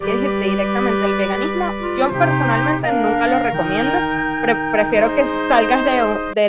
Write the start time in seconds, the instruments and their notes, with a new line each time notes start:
0.00 double bass G3, clarinet G4, oboe B4, flute D5
1.79 clarinet F4
2.08 double bass C3, clarinet D#4, oboe G4, flute C5
2.81 double bass A#3, clarinet D4, oboe A#4, flute F5
3.52 double bass D#3, clarinet D#4, flute G5
4.92 double bass G#3, oboe C5, flute D#5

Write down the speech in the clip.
quieres irte directamente al veganismo, yo personalmente nunca lo recomiendo. prefiero que salgas de,